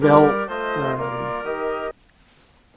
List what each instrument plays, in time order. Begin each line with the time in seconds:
0.00 bassoon G3, trombone G4, clarinet A#4, flute D5
0.47 bassoon A3, trombone F4, clarinet C5, flute D#5
0.96 bassoon A#3, clarinet A#4, flute D5
1.43 bassoon D#3, trombone G4, flute D#5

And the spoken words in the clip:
wel. ehm,